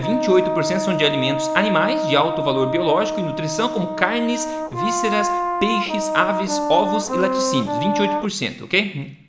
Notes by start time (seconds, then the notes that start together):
0.00 D#4
4.72 F4
5.88 D#4
6.47 D4
7.07 C4
7.65 D4